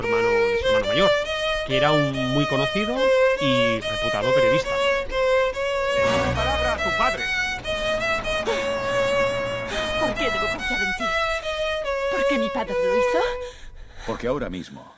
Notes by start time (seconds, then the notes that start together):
0.01 A#4
0.61 C5
0.83 D5
1.25 D#5
1.70 D5
2.13 D#5
2.96 C5
3.36 C#5
3.81 D#5
4.20 C5
4.63 C#5
5.10 C5
5.53 C#5
6.35 D#5
6.77 E5
7.17 F#5
7.64 D#5
8.00 E5
8.24 D#5
8.45 C#5
9.71 D#5
10.15 E5
10.58 F#5
10.99 E5
11.42 D#5
11.84 C#5
12.66 B4